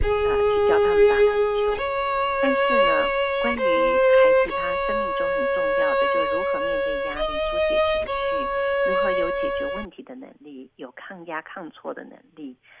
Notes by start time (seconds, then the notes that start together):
0.02 G#4
1.77 C#5
3.57 C5
4.49 C#5
7.16 D#5
8.06 C#5